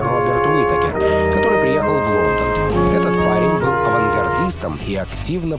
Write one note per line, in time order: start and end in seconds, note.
0.00 0.90 C#3
0.00 0.91 F4
0.00 0.91 G#4
0.00 0.90 C#5
0.91 1.82 G3
0.91 2.70 D#4
0.91 1.81 A#4
0.91 1.82 D#5
1.81 2.71 G#3
1.81 4.50 G#4
1.81 2.71 C5
2.71 3.61 F3
2.71 3.16 C#4
2.71 3.60 C#5
3.16 3.61 D#4
3.60 4.52 C#3
3.60 4.53 F4
3.60 4.49 A#4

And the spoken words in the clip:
Роберт Уитакер, который приехал в Лондон. Этот парень был авангардистом и активно